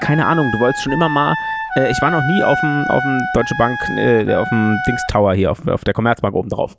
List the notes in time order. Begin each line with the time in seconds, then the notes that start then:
0.00 G#5
0.87 A5
1.69 F#5
3.37 G#5
4.26 F#5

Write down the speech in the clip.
Keine Ahnung, du wolltest schon immer mal, äh, ich war noch nie auf dem, auf dem Deutsche Bank, äh, auf dem Dings Tower hier, auf, auf der Commerzbank oben drauf.